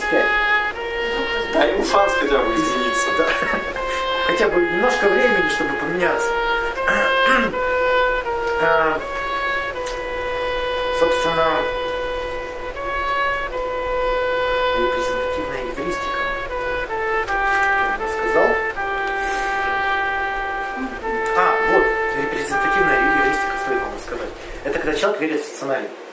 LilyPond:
\new Staff \with { instrumentName = "oboe" } { \time 4/4 \tempo 4 = 80 gis'4 ais'4. c''8 cis''4~ | cis''4 c''4 gis'2 | ais'4 c''4 b'4 ais'4 | cis''4 b'2.~ |
b'4 cis''4 b'2~ | b'4 cis''4 b'8 a'8 g'4 | a'4 g'2. | a'2 g'2 | }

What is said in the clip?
пять. Дай ему шанс хотя бы измениться. Да. Хотя бы немножко времени, чтобы поменяться. Э, Собственно, репрезентативная евристика. Я вам рассказал. А, вот, репрезентативная евристика, стоит вам рассказать. Это когда человек верит в сценарий.